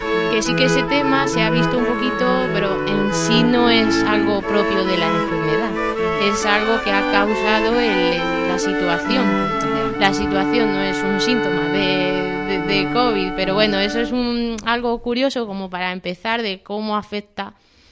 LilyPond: <<
  \new Staff \with { instrumentName = "oboe" } { \time 4/4 \tempo 4 = 136 cis''4 b'4 a'4 b'4 | cis''2 b'2 | a'2 cis''4 e''4 | cis''4 d''8 e''4 fis''4 g''8~ |
g''8 a''4 g''2 fis''8~ | fis''8 e''2 fis''4.~ | fis''1~ | fis''1 | }
  \new Staff \with { instrumentName = "viola" } { \time 4/4 a'4 gis'4 a'4. gis'8 | a'2. gis'4 | e'2 a'4 b'4 | a'4 b'8 cis''4 d''4.~ |
d''8 c''4 b'4 a'4.~ | a'8 b'4 a'2~ a'8~ | a'1~ | a'1 | }
  \new Staff \with { instrumentName = "clarinet" } { \time 4/4 e'1~ | e'4 fis'2 e'8 d'8 | cis'2 e'2~ | e'4. a'2 d'8~ |
d'8 fis'8 e'8 d'4 e'4 d'8~ | d'4. cis'4 d'4.~ | d'1~ | d'1 | }
  \new Staff \with { instrumentName = "cello" } { \time 4/4 a4 e4 cis4 e4 | a8 gis8 fis8 e8 d4 e4 | a,2 a4 gis4 | a2~ a8 d'8 c'8 b8~ |
b8 a4 b4 c'4 d'8~ | d'8 g4 a4 d4.~ | d1~ | d2. d'4 | }
>>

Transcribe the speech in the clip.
Que sí que ese tema se ha visto un poquito, pero en sí no es algo propio de la enfermedad. Es algo que ha causado el- la situación. La situación. La situación no es un síntoma de, de, de De- COVID, pero bueno, eso es un, algo curioso como para empezar de cómo afecta